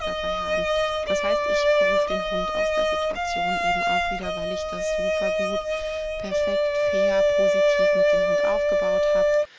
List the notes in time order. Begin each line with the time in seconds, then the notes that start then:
0.00 D#5
1.06 D5
2.07 D#5
3.15 F5
4.22 D#5
6.31 D5